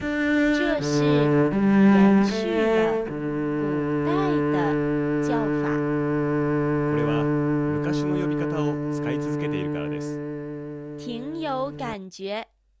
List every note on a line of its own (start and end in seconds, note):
0.00 0.77 D4
0.79 1.51 D3
1.51 2.28 G3
2.30 3.07 A3
3.09 11.93 D3